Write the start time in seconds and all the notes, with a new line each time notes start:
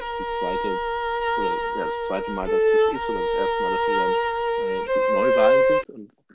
0.00 A#4
2.45 A4
2.94 A#4
4.86 C5